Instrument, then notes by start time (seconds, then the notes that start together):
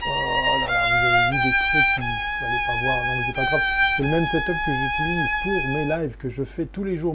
violin
0.00 A#5
0.68 F5
1.31 G5
2.00 G#5
3.34 G5
4.02 G#5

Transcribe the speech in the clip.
Oh là là, vous avez vu des trucs qu'il fallait pas voir. Non, mais c'est pas grave. C'est le même setup que j'utilise pour mes lives que je fais tous les jours